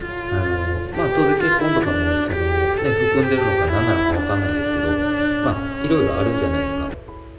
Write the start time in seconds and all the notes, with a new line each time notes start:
0.01 F4
0.94 G4
1.40 F4
1.60 E4
1.84 D4
2.31 G4
2.77 A4
3.23 G4
3.68 E4
4.15 D4
5.52 C#4